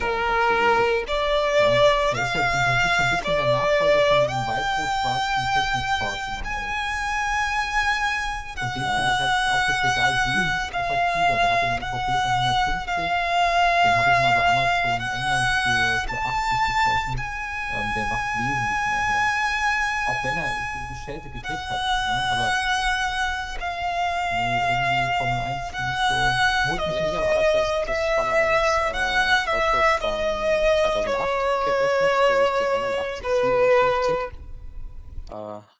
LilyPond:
\new Staff \with { instrumentName = "violin" } { \time 4/4 \tempo 4 = 56 ais'4 d''4 f''4 d''4 | g''2 gis''2 | fis''2 f''4 fis''4 | f''2 fis''4 a''4 |
gis''1 | fis''2 f''2 | fis''4 dis''4 e''4 fis''8 e''8 | dis''4 cis''2 b'4 | }